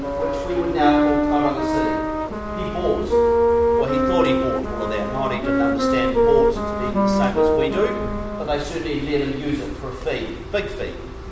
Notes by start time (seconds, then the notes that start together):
0.00 C#3
0.77 D4
1.55 D#4
2.30 G#3
3.09 A#3
3.85 C4
4.63 G#3
5.41 C#4
5.77 C4
6.13 A#3
6.55 G#3
6.93 G3
7.33 D#3
7.69 G#3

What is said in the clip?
which we would now call Tauranga City. He bought, well, he thought he bought all of that. Māori didn't understand bought to be the same as we do, but they certainly let him use it for a fee, big fee.